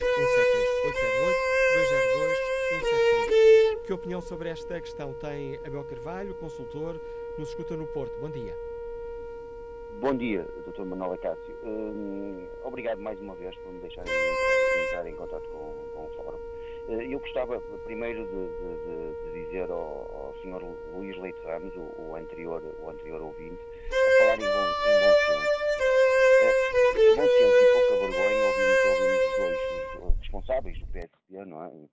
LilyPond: \new Staff \with { instrumentName = "violin" } { \time 4/4 \tempo 4 = 64 b'4 c''2 ais'8 a'8 | ais'1~ | ais'1~ | ais'2. c''4 |
ais'1~ | ais'1~ | ais'4. c''8 d''4. c''8~ | c''8 b'16 a'16 b'4 c''2 | }